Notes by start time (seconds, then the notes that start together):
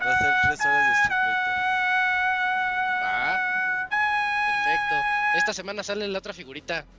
0.00 F#5
0.58 G#5
1.10 F#5
3.90 G#5